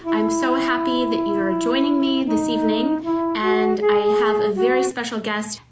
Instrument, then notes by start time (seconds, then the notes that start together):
saxophone
0.00 E4
2.24 D#4
3.01 E4
3.40 F#4
3.78 G#4
4.53 F#4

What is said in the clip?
I'm so happy that you are joining me this evening, and I have a very special guest.